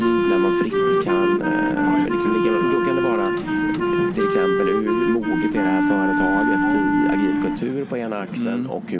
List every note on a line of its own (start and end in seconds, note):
0.00 0.69 F4
0.70 1.04 G4
1.05 1.39 F4
1.39 1.73 D#4
1.73 2.07 D4
2.07 3.43 F4
3.43 3.77 D#4
3.77 4.12 F4
4.15 4.84 G4
4.84 5.18 F4
5.19 5.52 D#4
5.52 7.59 D4